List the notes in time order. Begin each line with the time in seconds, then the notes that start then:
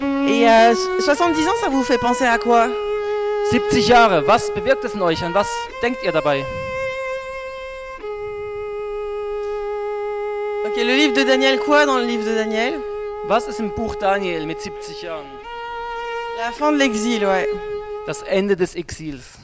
0.00 C#4
0.57 F#4
1.14 A#4
1.73 B4
2.28 G#4
5.12 A#4
5.71 C5
8.00 G#4
15.43 A#4
16.60 G#4